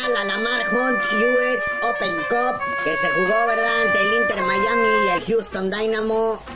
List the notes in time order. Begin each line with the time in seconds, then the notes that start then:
0.02 D5
2.59 C#5
3.46 D5
4.37 C5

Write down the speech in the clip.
La Lamar Hunt US Open Cup que se jugó, ¿verdad? Ante el Inter Miami y el Houston Dynamo.